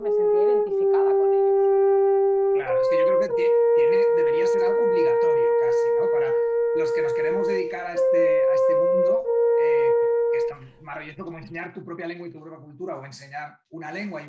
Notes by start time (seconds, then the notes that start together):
0.00 G#4
0.66 G4
2.66 C5
3.29 A#4
7.94 C5
9.25 A#4